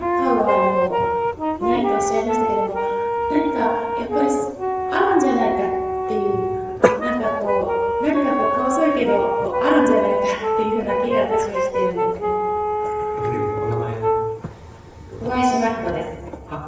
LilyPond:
\new Staff \with { instrumentName = "saxophone" } { \time 4/4 \tempo 4 = 133 f'4 c''4 ais'4 dis'8 f'8 | g'4 a'4 ais'2~ | ais'4 gis'4 fis'2~ | fis'2. b'8 dis''8 |
cis''8 b'8 ais'4 cis''2 | ais'4 b'2 a'4 | b'8 c''8 a'8 c''8 b'8 a'8 gis'4~ | gis'2. a'4 | }